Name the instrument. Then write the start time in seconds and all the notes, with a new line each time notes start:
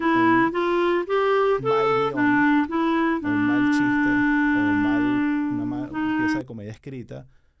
clarinet
0.00 E4
0.51 F4
1.06 G4
1.62 A4
2.13 D4
2.68 E4
3.20 D4
5.90 D#4